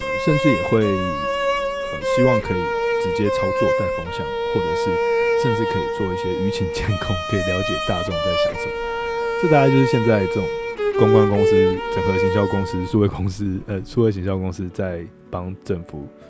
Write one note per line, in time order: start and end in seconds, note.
0.00 0.80 C5
0.80 2.01 C#5
2.01 2.41 C5
2.43 3.24 A#4
3.24 4.04 C5
4.04 6.88 A#4
6.88 8.10 D#5
8.10 8.50 D5
8.53 10.76 A#4
10.76 10.93 G#4
10.93 11.34 G4
11.35 11.76 A4
11.76 12.97 A#4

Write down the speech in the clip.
甚至也会呃希望可以直接操作带风向，或者是甚至可以做一些舆情监控，可以了解大众在想什么。这大概就是现在这种公关公司、整合行销公司、数位公司呃数位行销公司在帮政府